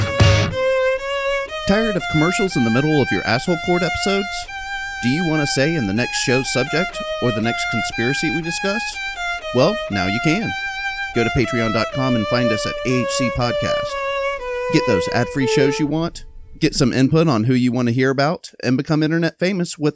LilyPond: \new Staff \with { instrumentName = "violin" } { \time 4/4 \tempo 4 = 121 cis''4 c''4 cis''4 dis''4 | f''4 g''2 f''4~ | f''4 g''2. | gis''4 g''8 f''8 dis''4 f''4 |
g''4 gis''4 g''8 f''8 dis''4 | f''4 g''4. f''8 e''4 | d''2 cis''4 d''4 | cis''4 b'2 a'4 | }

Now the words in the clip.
Tired of commercials in the middle of your asshole court episodes? Do you want to say in the next show's subject or the next conspiracy we discuss? Well, now you can. Go to patreon.com and find us at AHC Podcast. Get those ad free shows you want, get some input on who you want to hear about, and become internet famous with